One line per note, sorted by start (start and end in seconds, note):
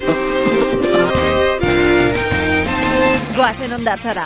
0.00 1.62 C4
0.00 0.81 D#4
0.00 1.08 G4
0.00 0.78 C5
0.81 1.07 F4
0.81 1.05 D5
1.05 1.58 G4
1.05 1.59 C5
1.05 1.59 D#5
1.58 2.15 D4
1.58 2.12 F4
1.58 2.66 A#4
1.58 2.13 F5
2.14 3.19 D#4
2.14 2.66 D#4
2.14 2.67 G5
2.66 3.19 C4
2.66 3.19 C5
2.66 3.19 A5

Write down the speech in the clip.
Guas en Onda